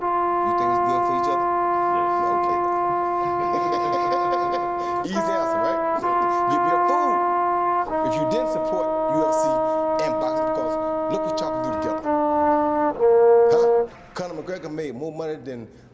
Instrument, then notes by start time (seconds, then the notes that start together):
trombone
0.00 F4
5.14 E4
6.02 F4
7.88 D#4
12.03 D4
12.95 A#3